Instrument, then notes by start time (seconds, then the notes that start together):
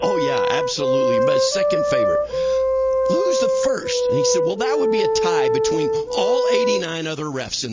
horn
0.00 B4
0.77 C5
1.51 D5
2.29 C5
3.81 B4
4.55 A4
6.07 B4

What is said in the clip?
Oh yeah, absolutely, my second favorite." Who's the first? And he said, Well, that would be a tie between all 89 other refs in